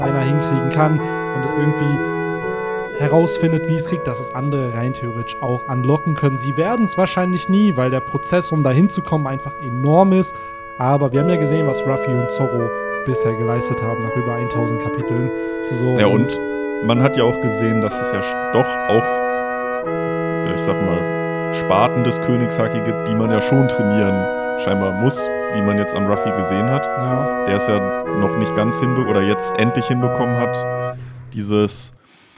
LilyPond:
<<
  \new Staff \with { instrumentName = "trumpet" } { \time 4/4 \tempo 4 = 62 b'1 | cis''1~ | cis''2.~ cis''8 e''8~ | e''4 d''8 cis''2 b'8~ |
b'4. e''4 dis''4.~ | dis''8 e''2.~ e''8 | fis''2 dis''4 e''4 | dis''4 cis''2 dis''4 | }
  \new Staff \with { instrumentName = "horn" } { \time 4/4 gis'4 a'4 gis'8 a'8 b'4~ | b'8 a'2.~ a'8~ | a'2.~ a'8 b'8~ | b'4. a'2~ a'8~ |
a'8 gis'4 a'4 b'4.~ | b'1~ | b'2. cis''4 | b'2 ais'4 b'4 | }
  \new Staff \with { instrumentName = "trombone" } { \time 4/4 e'4 fis'2 e'4~ | e'1~ | e'1~ | e'1~ |
e'2~ e'8 fis'4.~ | fis'8 gis'2.~ gis'8 | dis'2 gis'4 fis'4~ | fis'4 gis'4 fis'2 | }
  \new Staff \with { instrumentName = "tuba" } { \time 4/4 e4. dis8 e8 fis8 gis8 e8 | a1~ | a2.~ a8 gis8~ | gis4. a8 b8 cis'8 d'8 e'8~ |
e'8 d'4 c'4 b4.~ | b8 e2.~ e8 | b2. ais4 | b4 e4 fis4 b,4 | }
>>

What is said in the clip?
einer hinkriegen kann und es irgendwie herausfindet, wie es kriegt, dass es andere rein theoretisch auch anlocken können. Sie werden es wahrscheinlich nie, weil der Prozess, um da hinzukommen, einfach enorm ist. Aber wir haben ja gesehen, was Ruffy und Zorro bisher geleistet haben, nach über 1000 Kapiteln. So, ja, und man hat ja auch gesehen, dass es ja doch auch, ich sag mal, Sparten des Königshaki gibt, die man ja schon trainieren scheinbar muss, wie man jetzt an Ruffy gesehen hat. ja, der es ja noch nicht ganz hinbekommen oder jetzt endlich hinbekommen hat, dieses,